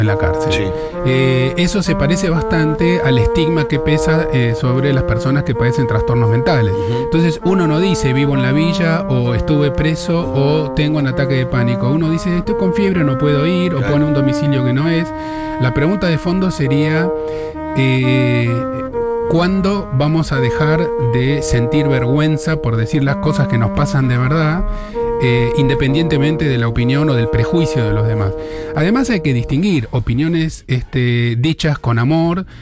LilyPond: \new Staff \with { instrumentName = "bassoon" } { \time 4/4 \tempo 4 = 65 dis4 f4 g8 a8 ais4 | dis4 f4 ais2 | a4 g4 f4 c4 | f8 g8 gis8 ais8 c'4 d'4 |
dis'2 dis4 dis'8 d'8 | c'8 ais8 gis4 ais4 dis4~ | dis4 g4 gis4 ais4 | ais,4 dis2. | }